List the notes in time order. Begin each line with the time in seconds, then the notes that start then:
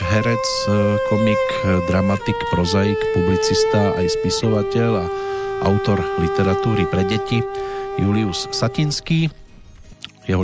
0.00 C5
2.19 A#4
2.63 A4
4.44 G4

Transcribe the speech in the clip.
herec, e, komik, dramatik, prozaik, publicista, aj spisovateľ a autor literatúry pre deti Julius Satinský. Jeho